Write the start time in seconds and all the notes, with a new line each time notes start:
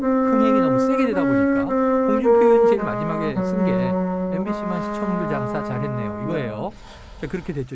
0.00 C4
1.10 C#4
1.67 C4
2.23 A#3
2.76 G#3
3.34 F#3
4.44 G#3